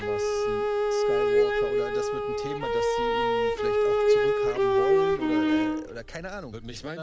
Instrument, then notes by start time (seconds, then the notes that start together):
violin
0.00 G#4
2.60 A#4
3.57 G#4
4.56 G4
5.19 D#4